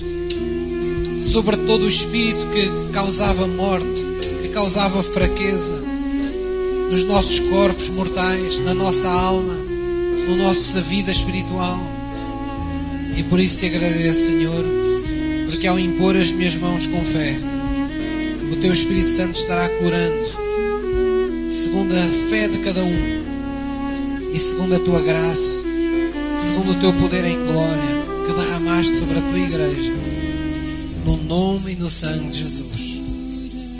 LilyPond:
\new Staff \with { instrumentName = "viola" } { \time 4/4 \tempo 4 = 62 f'4. fis'8 gis'4 fis'4~ | fis'4 gis'4 cis'8 fis'4 f'8 | fis'2 f'4 cis'4~ | cis'2 dis'8 e'8 fis'8 dis'8 |
e'4 dis'4 cis'8 dis'8 e'4 | a'4 gis'8 fis'8 e'4. dis'8 | cis'4 fis'4. e'8 d'8 cis'8 | b8 d'8 g'8 e'8 cis'8 fis'16 e'16 dis'4 | }